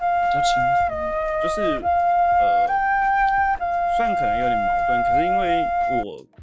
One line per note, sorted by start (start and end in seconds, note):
0.00 0.89 F5
0.89 1.79 D#5
1.82 2.67 F5
2.67 3.57 G5
3.59 6.03 F5